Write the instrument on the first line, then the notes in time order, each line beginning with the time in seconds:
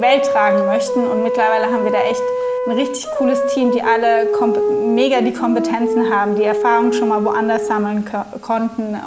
horn
0.00 C#5
0.86 B4
3.04 D#5
3.15 C#5
3.58 B4
3.83 A4
4.01 G#4
5.12 F#4
5.35 E4
5.78 A4
6.21 G#4